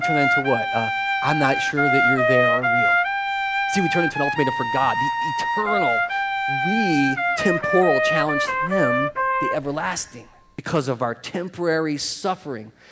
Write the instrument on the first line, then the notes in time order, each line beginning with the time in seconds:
trumpet
0.00 F5
0.44 G5
1.76 F5
2.16 D#5
2.62 F5
3.04 G5
4.13 G#5
4.35 A#5
5.65 F5
6.09 G5
7.16 F5
7.37 D#5
7.62 D5
7.82 D#5
8.27 D5
8.47 C5
8.70 D5
9.16 C5